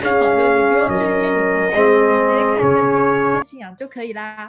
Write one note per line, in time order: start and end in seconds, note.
0.00 1.71 C#4
0.00 0.87 C#4
0.00 0.86 G#4
0.00 0.89 F5
0.88 1.73 F#3
0.88 1.75 A#4
0.88 2.59 D#5
1.73 2.58 G#3
1.73 2.58 C4
1.73 3.42 G#4
2.58 3.42 C#3
2.58 3.42 C#4
2.58 3.42 C#5